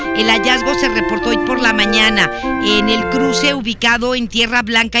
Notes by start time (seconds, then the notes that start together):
0.00 E4 G4 C5 G5
0.59 F4 A5
0.92 E4
1.21 D4 D5
1.51 C4
1.80 A#3 G5
2.42 C4 E4 C5
2.68 F5
2.97 F3 A4